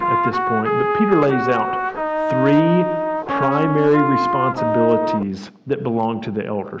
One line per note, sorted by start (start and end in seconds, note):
0.00 0.32 F4
0.32 0.64 F#4
0.64 1.29 G#4
1.29 1.94 F#4
1.95 3.25 D#4
3.28 3.92 C#4
3.92 4.56 F4
4.56 5.21 D#4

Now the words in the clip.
at this point. But Peter lays out three primary responsibilities that belong to the elder.